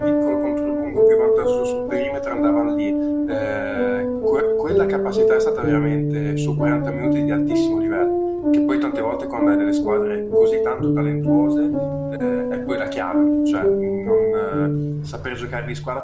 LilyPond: \new Staff \with { instrumentName = "tuba" } { \time 4/4 \tempo 4 = 128 d'2 a4 b4 | cis'4 d'2 cis'4 | b4 a4 g4 a4 | d2 d'8 cis'8 d'4 |
e'4 f'4 d'4 cis'4 | d'4 gis4 a4 d4 | d'4 cis'4 b4 cis'4 | d'4 g4 a4 d4 | }